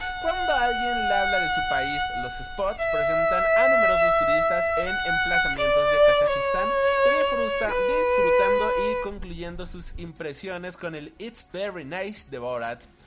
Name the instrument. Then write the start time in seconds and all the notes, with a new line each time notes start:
violin
0.00 F#5
2.77 E5
4.85 F#5
5.57 D5
6.27 C#5
7.68 B4